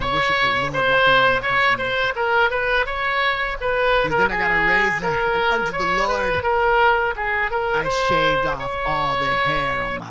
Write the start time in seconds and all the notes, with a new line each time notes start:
0.00 C#5
0.73 C5
1.42 C#5
1.78 C5
2.15 A#4
2.50 B4
2.86 C#5
3.60 B4
4.10 A#4
4.30 G#4
5.02 A#4
5.72 C#5
6.07 B4
6.43 A#4
7.16 G#4
7.50 A#4
7.83 C5
8.59 C#5